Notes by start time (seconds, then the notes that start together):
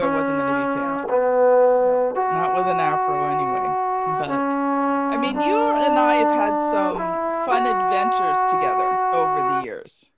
0.00 C#4
1.09 B3
2.15 F#4
4.27 C#4
5.33 D4
6.97 E4
7.50 F#4